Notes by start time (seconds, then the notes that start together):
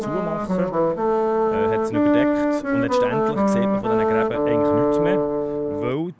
0.00 G#3
0.47 F#3
0.71 E3
0.95 A3
1.91 D4
2.62 C#4
2.87 B3
3.09 A3
3.34 G3
3.82 A3
4.32 D3